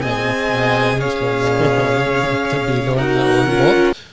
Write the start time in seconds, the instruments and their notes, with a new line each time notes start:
0.00 cello C4, viola G#4, violin D#5 G#5
0.97 cello C#4, violin C#5 F5
2.96 cello D#4, viola F#4, violin A#4 F#5
3.46 cello C#4, viola F4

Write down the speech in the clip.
mer enn nok med huslån og nok til bil og en, og en båt.